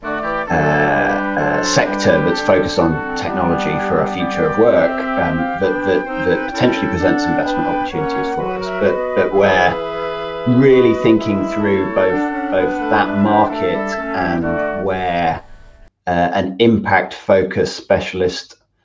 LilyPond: <<
  \new Staff \with { instrumentName = "flute" } { \time 4/4 \tempo 4 = 129 d''4 a'4 b'4 c''4 | b'4 a'2 g'4~ | g'4 d''4 e''4. f''8 | g''2. fis''4 |
g''4 fis''4. e''8 dis''4 | e''2. dis''4 | e''4 cis''4 fis''2 | e''8 fis''16 g''16 e''2 d''4 | }
  \new Staff \with { instrumentName = "oboe" } { \time 4/4 fis'8 g'8 a'4 g'4 a'4 | g'2 fis'4 d'4~ | d'4 g'2.~ | g'4 c''8 b'8 a'2 |
b'4 cis''4 b'8 ais'8 b'4~ | b'1~ | b'4 a'2 b'4~ | b'8 g'8 a'4. g'8 fis'4 | }
  \new Staff \with { instrumentName = "clarinet" } { \time 4/4 a4 d'2.~ | d'2~ d'8 c'8 b4~ | b2 c'2 | d'4 dis'4 e'4 d'4~ |
d'4 cis'4 fis'2 | gis'2. fis'4 | e'2 d'2~ | d'2 cis'4 a4 | }
  \new Staff \with { instrumentName = "bassoon" } { \time 4/4 d8 e8 fis4 g4 fis4 | g4 d2 g4~ | g2 c'2 | b4 c'4 cis'4 d'4 |
b4 ais4 fis4 b4 | e2. b4 | gis4 a4 d'8 cis'8 b8 a8 | g8 e8 a8 g8 a8 g,8 d4 | }
>>